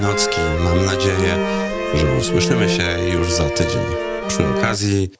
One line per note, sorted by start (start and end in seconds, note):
0.00 0.28 G#3
0.00 0.56 G#4
0.00 1.13 C5
0.00 0.56 F5
0.29 0.57 A#3
0.56 1.14 C4
0.56 1.69 G4
0.56 2.80 D#5
1.13 1.70 G3
1.13 1.67 A#4
1.67 2.24 A3
1.67 4.20 F4
1.67 2.23 C5
2.24 2.80 F3
2.24 2.79 A4
2.79 3.92 A#3
2.79 4.75 A#4
2.79 4.21 D5
3.95 4.23 A3
4.20 4.76 G3
4.20 4.76 G4
4.20 4.76 D#5